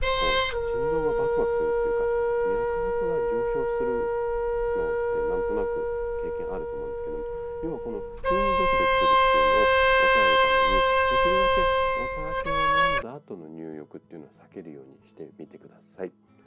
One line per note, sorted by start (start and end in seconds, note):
0.02 0.53 C5
0.53 8.17 A#4
8.24 12.44 C5
12.44 13.01 C#5